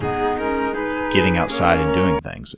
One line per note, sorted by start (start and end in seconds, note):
0.00 1.48 G#3
0.00 0.38 B3
0.00 0.73 D#4
0.00 0.36 G#4
0.37 0.73 C#4
0.37 0.74 A#4
0.73 1.47 D#4
0.73 1.84 G#4
0.73 1.48 B4
1.47 2.19 A#3
1.47 2.19 C#4
1.47 2.19 C#5
1.85 2.19 A#4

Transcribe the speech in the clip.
getting outside and doing things.